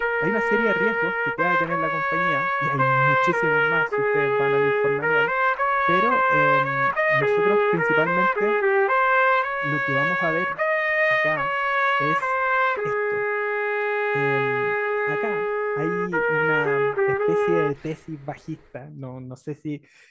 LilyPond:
\new Staff \with { instrumentName = "trumpet" } { \time 4/4 \tempo 4 = 108 ais'2~ ais'8 c''8 cis''4~ | cis''4 c''4 ais'4 gis'4~ | gis'4 ais'8 c''8 cis''4 c''4 | cis''8 dis''8 gis'4 ais'8 c''8 gis'8 g'8 |
c''4 cis''2 dis''4~ | dis''8 cis''4. c''4 gis'4~ | gis'1~ | gis'4 ais'4 gis'8 g'8 gis'4 | }